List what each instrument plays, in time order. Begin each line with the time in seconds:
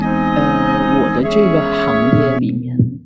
0.00 bassoon C4, clarinet D#4, oboe D#5, flute G#5
1.20 bassoon C#4, clarinet G#4, oboe C#5, flute E5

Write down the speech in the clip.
呃我的这个行业里面